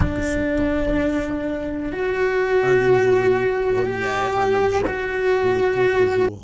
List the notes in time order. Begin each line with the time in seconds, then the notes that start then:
0.00 D4
1.92 F#4
3.85 G4
4.86 F#4